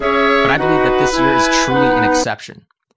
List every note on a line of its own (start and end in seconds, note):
0.00 0.55 C#4
0.00 0.56 G#4
0.00 0.58 C#5
0.00 0.56 E5
0.56 1.12 D#4
0.56 1.12 F#4
0.56 2.24 B4
0.56 1.12 F#5
1.12 1.68 E4
1.12 1.68 G#5
1.68 2.24 B3
1.68 2.24 D#4
1.68 2.24 F#5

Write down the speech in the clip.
But I believe that this year is truly an exception.